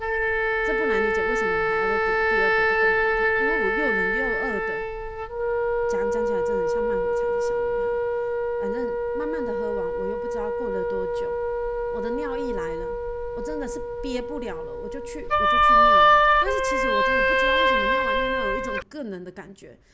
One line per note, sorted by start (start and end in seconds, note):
0.00 5.29 A4
5.29 15.29 A#4
15.29 16.45 D5
16.45 18.81 C5